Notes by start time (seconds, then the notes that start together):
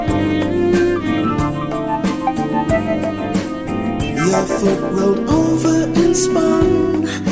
0.01 D#4
0.49 F4
1.00 D#4
1.29 D4
1.52 D#4
4.47 A#3
5.99 F#4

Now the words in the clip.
Your foot rolled over and spun,